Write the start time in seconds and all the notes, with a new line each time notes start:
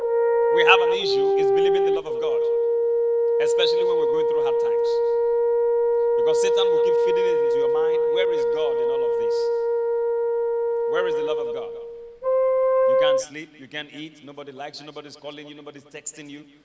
0.00 A#4
0.99 G4
2.06 A#4
12.21 C5